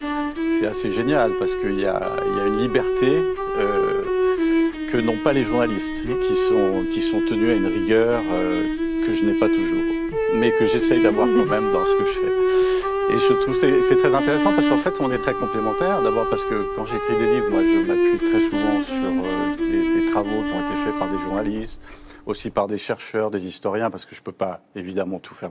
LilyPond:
\new Staff \with { instrumentName = "viola" } { \time 4/4 \tempo 4 = 89 d'8 e'8 fis'2 g'4 | fis'4 g'4 fis'8 e'8 dis'4~ | dis'4 fis'4 e'2 | dis'4 e'2 a'4 |
e'8 fis'8 g'4 fis'4 g'4 | fis'4 d'4 g'2~ | g'4 gis'4 e'8 f'8 e'8 d'8 | c'8 d'8 e'4 d'2 | }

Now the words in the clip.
c'est assez génial parce qu'il y y a une liberté euh, que n'ont pas les journalistes, mmh. qui, sont, qui sont tenus à une rigueur euh, que je n'ai pas toujours, mais que j'essaye d'avoir quand même dans ce que je fais. Et je trouve c'est, c'est très intéressant parce qu'en fait, on est très complémentaires. D'abord parce que quand j'écris des livres, moi, je m'appuie très souvent sur euh, des, des, travaux qui ont été faits par des journalistes, aussi par des chercheurs, des historiens, parce que je ne peux pas évidemment tout faire